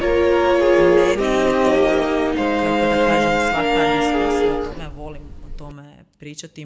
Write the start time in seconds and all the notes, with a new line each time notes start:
0.00 A#3 F4 A#4 C#5
0.59 G#4
1.16 C4 D#4 G4 D#5
1.75 A#3
2.36 G#3 C5 F5
3.53 A#3 D4 A#4
4.12 G#4